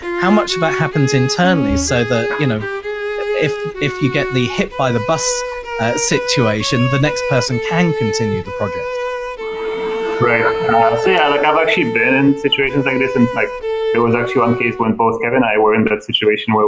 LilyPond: \new Staff \with { instrumentName = "violin" } { \time 4/4 \tempo 4 = 128 f'4 fis'4 gis'4 cis'4 | gis'4. g'8 gis'2 | fis'2 b'2 | ais'4 b'4 cis''4 b'4 |
a'2 b'2 | a'1~ | a'2. b'4~ | b'4 a'4 fis'2 | }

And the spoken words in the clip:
How much of that happens internally so that, you know, if if you get the hit by the bus uh, situation, the next person can continue the project. Right. Uh, so yeah, like I've actually been in situations like this, and like there was actually one case when both Kevin and I were in that situation where